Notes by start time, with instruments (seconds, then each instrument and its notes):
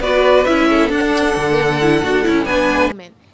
0.00 cello B3, viola F#4, violin B4 D5
0.44 cello C#4, viola E4, violin E5
0.69 violin A4
0.89 viola D4, cello D4, violin F#5
1.35 cello D3
1.81 viola E4
2.03 cello D4, viola F#4
2.24 cello C#4, viola E4
2.45 cello B3, viola D4, violin B4 G#5